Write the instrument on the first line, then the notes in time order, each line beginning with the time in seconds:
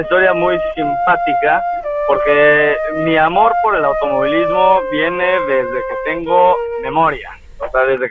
flute
0.00 D#5
0.75 F5
1.83 D5
2.55 D#5
3.30 F5
3.69 D#5
4.03 D5
4.75 C5
6.25 A#4